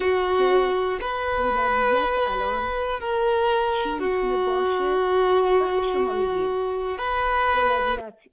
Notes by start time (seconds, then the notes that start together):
0.00 F#4
1.00 B4
3.00 A#4
3.99 F#4
6.97 B4